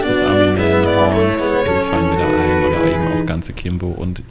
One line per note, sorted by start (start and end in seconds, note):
0.00 0.56 B3
0.00 0.54 D4
0.00 0.57 F#4
0.00 0.56 D5
0.56 1.10 G#3
0.56 1.12 B3
0.56 1.65 E4
0.56 0.85 E5
0.85 1.11 D5
1.11 1.39 A3
1.11 2.20 C#5
1.39 1.66 G#3
1.39 1.66 B3
1.65 1.91 F#3
1.65 2.16 C#4
1.65 2.73 A4
1.91 2.18 E3
2.16 2.73 D#3
2.16 2.70 F#4
2.16 3.29 B4
2.73 3.30 E3
2.73 2.99 E4
2.73 3.27 G#4
2.99 3.26 D#4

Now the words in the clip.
Swiss Army Man, Horns äh, fallen mir da ein oder eben auch ganze Kimbo und